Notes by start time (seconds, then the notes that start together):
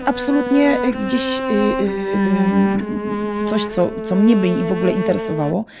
0.00 B3
0.93 C4
1.87 G3
2.80 G#3
3.70 A3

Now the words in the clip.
absolutnie y, gdzieś y, y, ym, coś, co, co mnie by w ogóle interesowało.